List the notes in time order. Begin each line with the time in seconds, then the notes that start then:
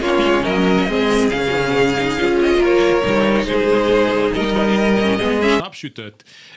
0.00 A#3 C#4 F4 C#5
0.24 G#3
0.43 F#3 A#4 D#5
0.87 G#3 C4 G#4
1.29 C#3 C#4 F5
1.97 D#4
2.17 C#4 F4
2.41 D#5
2.58 A#3 A#4 C#5
3.01 G3 D#4
3.44 G#3 G#4 C5
4.32 G3 A#4 D#5
5.01 C#4
5.18 G#3 B3 G#4
5.41 C#4 E5